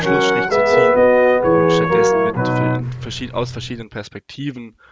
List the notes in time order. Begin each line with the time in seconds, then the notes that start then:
0.00 F#3 C#4 A#4 F#5
0.48 G#3 B3 G#4 E5
0.70 A#3
0.95 B3 F#4 D#5
1.40 E3 G#4 C#5
1.87 F#3 A#3 F#4
2.11 E4
2.35 B2 F#3 D#4 B4